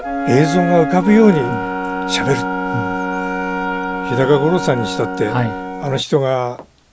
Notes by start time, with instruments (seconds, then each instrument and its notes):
0.00 bassoon C#4, clarinet C#4, oboe G#4, flute F5
1.01 bassoon F#3, oboe A#4, flute F#5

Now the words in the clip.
映像が浮かぶように喋る、うん、日高五郎さんにしたって、はい、あの人が